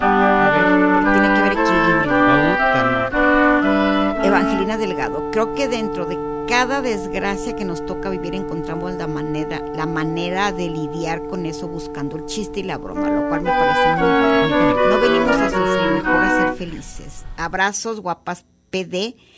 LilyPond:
<<
  \new Staff \with { instrumentName = "flute" } { \time 4/4 \tempo 4 = 116 g'4 a'4 b'4 c''4 | d''4 e''4 d''4 e''4~ | e''4 fis''2.~ | fis''1~ |
fis''1~ | fis''1~ | fis''2 g''4 fis''8 e''8 | d''4 cis''8 d''16 e''16 cis''4 b'4 | }
  \new Staff \with { instrumentName = "oboe" } { \time 4/4 d'2 g'4 a'4 | g'2 fis'4 b'4 | a'1~ | a'1~ |
a'1~ | a'1~ | a'2 b'4 cis''4~ | cis''8 b'4 ais'16 gis'16 ais'4 fis'4 | }
  \new Staff \with { instrumentName = "clarinet" } { \time 4/4 b4 d'2 e'4 | d'4 c'4 d'2 | cis'4 d'2.~ | d'1~ |
d'1~ | d'1~ | d'2. cis'4 | d'8 fis'8 g'8 cis'8 fis'8 e'8 dis'4 | }
  \new Staff \with { instrumentName = "bassoon" } { \time 4/4 g4 fis4 g4 a4 | b4 c'4 b4 g4 | a4 d2.~ | d1~ |
d1~ | d1~ | d4 d'4 b4 ais4 | b4 e4 fis4 b,4 | }
>>